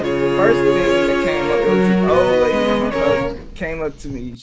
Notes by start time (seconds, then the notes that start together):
0.00 C#3 F4 G#4 C#5
0.86 C#4
1.27 A#3 A#4
1.66 F#3 F#4
2.08 B3 B4 D#5
2.50 G#3 B3
2.90 A#3 C#4 A#4 C#5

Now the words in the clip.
first thing that came up, it was this old lady and her husband came up to me.